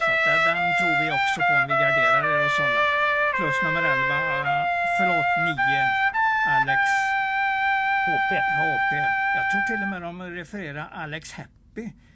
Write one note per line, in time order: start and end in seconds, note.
0.00 0.54 E5
0.54 1.09 F5
1.09 1.37 G5
1.39 1.67 F5
1.69 2.21 E5
2.21 3.32 D5
3.32 4.43 C5
4.44 5.55 F5
5.56 6.12 G5
6.13 6.66 A5
6.66 9.98 G5